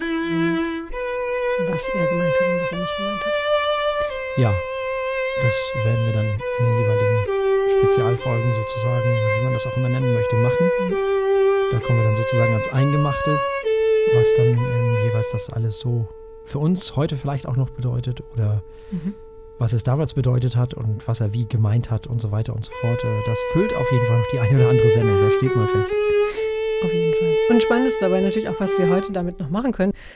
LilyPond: \new Staff \with { instrumentName = "violin" } { \time 4/4 \tempo 4 = 66 e'4 b'4 c''4 d''4~ | d''8 c''2~ c''8 b'4 | g'4 c''2 b'4 | g'4 c''4 cis''4 a'4 |
b'4 a'2.~ | a'1~ | a'4 b'2 a'8 g'8 | fis'8 gis'8 a'2~ a'8 g'8 | }